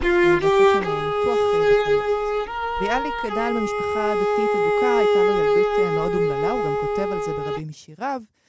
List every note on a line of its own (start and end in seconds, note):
0.02 0.40 F4
0.40 0.81 G4
0.83 2.47 G#4
2.47 3.29 A#4
3.29 7.60 G#4